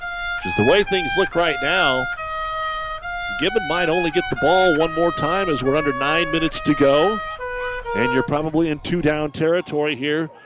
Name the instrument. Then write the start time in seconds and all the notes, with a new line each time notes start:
oboe
0.00 F5
0.42 G#5
0.86 G5
1.32 F5
2.16 D#5
3.01 F5
3.47 F#5
3.91 G#5
4.12 F#5
4.36 F5
4.78 D#5
5.64 C#5
6.52 D#5
7.38 B4
7.84 A#4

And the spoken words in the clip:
Because the way things look right now, Gibbon might only get the ball one more time as we're under nine minutes to go. And you're probably in two down territory here